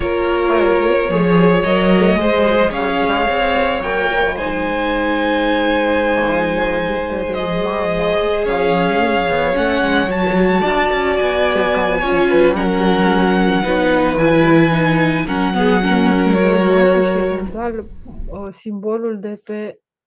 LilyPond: <<
  \new Staff \with { instrumentName = "violin" } { \time 4/4 \tempo 4 = 110 cis''2. dis''4~ | dis''4 f''2 g''4 | gis''1~ | gis''4. dis''2 f''8~ |
f''4. fis''4 a''4.~ | a''8 gis''2~ gis''8 fis''4~ | fis''2 gis''2 | fis''2 cis''2 | }
  \new Staff \with { instrumentName = "violin" } { \time 4/4 ais'2 cis''2 | c''4 cis''2. | c''1~ | c''2.~ c''8 cis''8~ |
cis''2.~ cis''8 d''8~ | d''2 cis''8 b'8 ais'4~ | ais'4 b'2. | ais'8 gis'8 ais'2. | }
  \new Staff \with { instrumentName = "viola" } { \time 4/4 f'2 gis'4 ais'4 | gis'2. ais'4 | dis'1~ | dis'4. gis'2~ gis'8~ |
gis'4. cis'4 fis'4.~ | fis'2 f'4 cis'4~ | cis'4 dis'4 e'4 dis'4 | cis'8 b8 cis'4 fis'2 | }
  \new Staff \with { instrumentName = "cello" } { \time 4/4 ais2 f4 fis4 | gis4 cis'4 c'4 ais4 | gis1~ | gis2.~ gis8 cis'8~ |
cis'4 b8 a8 gis8 fis4 d'8 | cis'8 b4. cis'4 fis4~ | fis4 b4 e2 | fis1 | }
>>